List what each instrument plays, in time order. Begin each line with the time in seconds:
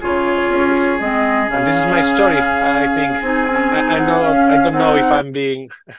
0.00 bassoon C#3, clarinet F4, oboe G#4, flute C#5
0.48 bassoon C#4
1.00 bassoon G#3, clarinet C4, flute D#5
1.46 bassoon C#3, clarinet C#4, flute F5
3.21 bassoon C4, clarinet D#4, flute G#5
3.47 clarinet C#4
3.71 clarinet D#4
3.96 flute F#5
4.19 clarinet C#4, bassoon C#4, flute F5
4.71 bassoon C4, clarinet D#4, flute F#5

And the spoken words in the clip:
uh, for this. And this is my story. I think I, I know I don't know if I'm being